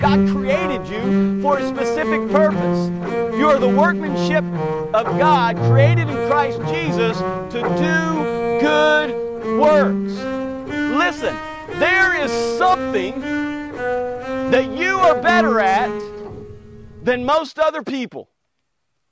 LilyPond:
\new Staff \with { instrumentName = "double bass" } { \time 4/4 \tempo 4 = 118 g4 fis4 g4 c'8 ais8 | a8 g8 f4 ais8 a8 g4 | f4 dis4 f4 ais,4 | ais4 dis8 f8 fis4 f4 |
ais2~ ais8 a8 g4 | c'4 d'4 dis'4 f'4 | ais4 c'4 d'4 b4 | c'4. b8 a4 gis4 | }